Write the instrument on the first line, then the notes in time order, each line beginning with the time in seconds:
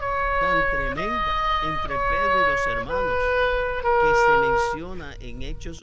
oboe
0.00 C#5
0.96 D#5
1.88 C#5
2.88 B4
3.83 A#4